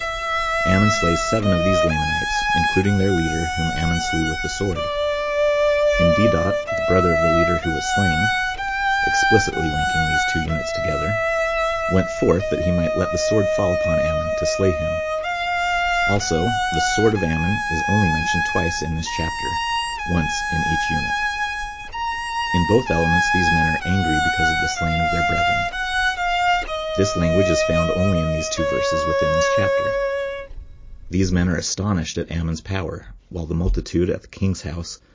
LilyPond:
\new Staff \with { instrumentName = "violin" } { \time 4/4 \tempo 4 = 63 e''4. dis''8 gis''4 fis''4~ | fis''4 d''2 e''4 | fis''4 g''4 fis''4 e''4~ | e''4 dis''2. |
f''4 fis''4 gis''2 | ais''4 gis''2 ais''4 | gis''4 fis''4 f''4 fis''8 f''8 | dis''2 cis''2 | }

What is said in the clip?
Ammon slays seven of these Lamanites, including their leader, whom Ammon slew with the sword. In D. the brother of the leader who was slain, explicitly linking these two units together, went forth that he might let the sword fall upon Ammon to slay him. Also, the sword of Ammon is only mentioned twice in this chapter, once in each unit. In both elements these men are angry because of the slain of their brethren. This language is found only in these two verses within this chapter. These men are astonished at Ammon's power, while the multitude at the king's house